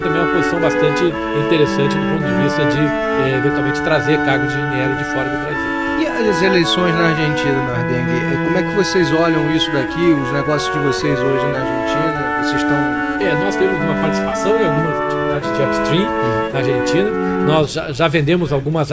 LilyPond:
<<
  \new Staff \with { instrumentName = "clarinet" } { \time 4/4 \tempo 4 = 109 a'4 b'4 cis''2 | d''4 e''4 fis''2~ | fis''2 a''4 gis''4 | fis''2 gis''2~ |
gis''2. fis''4 | d''4 e''4 fis''2~ | fis''4 e''2 d''4 | e''4 cis''4 b'4 a'4 | }
  \new Staff \with { instrumentName = "trumpet" } { \time 4/4 fis'4 gis'4 a'2~ | a'1~ | a'2. b'4 | cis''4 b'2.~ |
b'2 cis''2 | b'4 a'2. | b'2 a'2 | b'4 a'4 fis'2 | }
  \new Staff \with { instrumentName = "clarinet" } { \time 4/4 d'2 e'2 | d'4. cis'8 d'2~ | d'2 e'2~ | e'4 dis'4 e'2~ |
e'2. fis'4~ | fis'4 e'4 d'2~ | d'2 cis'4 fis'4 | e'2 d'4 cis'4 | }
  \new Staff \with { instrumentName = "cello" } { \time 4/4 d'8 cis'8 b4 a4 g4 | fis8 d8 a4 d2~ | d4 d'4 cis'4 b4 | a4 b4 e2 |
e'4. dis'8 cis'8 b8 ais4 | b4 cis'4 d'4. cis'8 | b8 a8 g4 a4 d4 | gis4 a4 b4 fis4 | }
>>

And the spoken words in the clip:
também é uma posição bastante interessante do ponto de vista de é, eventualmente trazer carga de GNL de fora do Brasil. E as eleições na Argentina, Nardengue, eh, como é que vocês olham isso daqui, os negócios de vocês hoje na Argentina? Vocês estão. É, nós temos uma participação em algumas atividades de upstream uhum. na Argentina. Nós já, já vendemos algumas